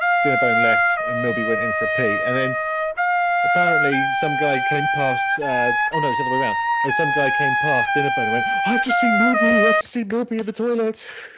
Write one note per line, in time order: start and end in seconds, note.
0.00 0.97 F5
0.97 2.93 D#5
2.96 3.91 F5
3.91 5.38 G5
5.40 5.89 G#5
5.92 6.88 A#5
6.88 7.86 G#5
7.86 8.84 G5
8.88 9.34 F5
9.34 9.81 D#5